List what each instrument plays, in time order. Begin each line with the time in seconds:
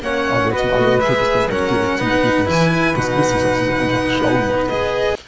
0.00 double bass A#3, cello C#4, flute C#5, violin F#5
0.49 double bass B3, cello F#4, flute B4, violin D#5
0.76 double bass A3
1.00 double bass G#3, cello G#4, violin E5
1.49 double bass F#3, cello C#4, flute A#4, violin F#5
1.97 double bass B3, cello D#4, flute B4
2.45 double bass E3, cello E4, violin G#5
2.95 double bass B2, cello D#4, violin F#5
4.16 double bass B3
4.68 cello G#4, violin D#5